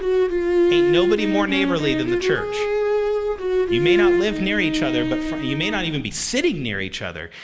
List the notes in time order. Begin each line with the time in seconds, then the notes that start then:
0.00 F#4
0.29 F4
1.17 D#4
1.47 C#4
1.79 D#4
2.06 F4
2.20 F#4
2.35 G#4
3.38 F#4
3.67 F4
4.26 D#4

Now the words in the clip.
Ain't nobody more neighborly than the church. You may not live near each other, but fr- you may not even be sitting near each other.